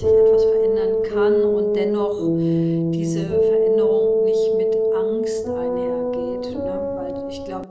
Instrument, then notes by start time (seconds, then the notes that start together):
tuba
0.01 A3
1.09 G#3
2.18 E3
3.29 A3
5.44 B3
6.54 C#4